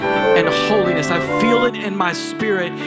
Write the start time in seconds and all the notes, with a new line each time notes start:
0.00 G3 D4 B4 G5
0.21 A3 C5
0.42 B3 G4 D5
0.84 C4 E5
1.07 C5
1.27 D4 F4 B4 F5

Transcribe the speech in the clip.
and holiness. I feel it in my spirit